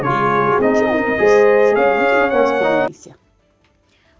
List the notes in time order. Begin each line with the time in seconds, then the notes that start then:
0.00 C#3 F4 G#4 C#5
0.58 C4 D#4 D#5
0.91 A#4
1.18 G#3 G#4 C5
1.75 C#4 C#5 F5
2.30 A#3 C#4 F#5
2.62 D#4